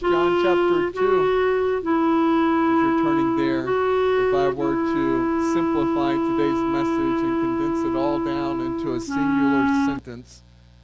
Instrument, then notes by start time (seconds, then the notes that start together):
clarinet
0.01 F4
0.93 F#4
1.82 E4
3.63 F#4
4.56 E4
9.07 C#4